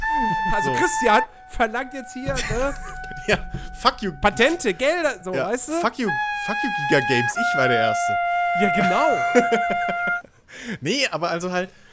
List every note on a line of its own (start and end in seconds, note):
0.00 1.27 A5
1.27 6.06 F#5
6.06 7.33 G#5
7.35 10.21 F5